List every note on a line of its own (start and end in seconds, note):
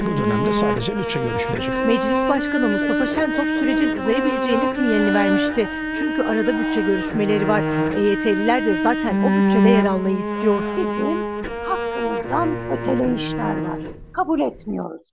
0.00 0.78 G#3
0.78 1.56 A#3
1.57 2.35 C4
2.35 3.14 D4
3.19 3.97 D#4
3.97 4.75 C4
4.75 5.52 D4
5.52 7.09 D#4
7.12 7.91 D#3
7.93 9.09 D#4
9.09 9.85 G3
9.85 11.43 G#3
11.46 12.24 A#3
12.24 13.03 A#2
13.04 13.83 D#3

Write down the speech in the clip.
Bu dönemde sadece bütçe görüşülecek. Meclis Başkanı Mustafa Şentop sürecin uzayabileceğinin sinyalini vermişti. Çünkü arada bütçe görüşmeleri var. EYT'liler de zaten o bütçede yer almayı istiyor. Bizim hakkımızdan öteleyişler var. Kabul etmiyoruz.